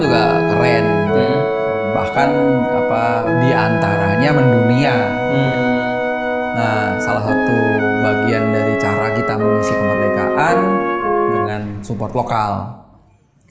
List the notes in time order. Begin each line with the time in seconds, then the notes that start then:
0.00 E3 E4 G#4 G#5
1.06 A3 C#5 F#5
2.15 B3 D#4 B4
3.23 E3 E4 G#5
4.27 B3 D#4 F#5
6.70 A4
7.24 C4 G#4 G#5
7.79 F#5
8.30 C#4 E5
9.37 G#3 C4 D#5
9.93 F#4
10.44 A#3 C#4 F4 C#5
10.97 G#3 F4